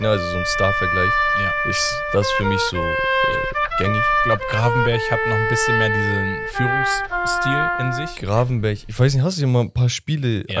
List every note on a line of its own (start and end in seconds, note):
0.00 2.18 D5
2.20 2.42 C5
2.42 2.70 A#4
2.73 3.54 C5
3.54 3.67 D5
3.70 3.84 E5
3.84 4.38 D5
4.39 4.61 C5
4.61 4.88 A#4
4.91 6.53 A4
6.53 7.08 G4
7.10 8.19 F4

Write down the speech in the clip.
ne? also so ein Star-Vergleich, Ja. ist das für mich so äh, gängig. Ich glaube, Grafenberg hat noch ein bisschen mehr diesen Führungsstil in sich. Gravenberg, ich weiß nicht, hast du dir mal ein paar Spiele Ja.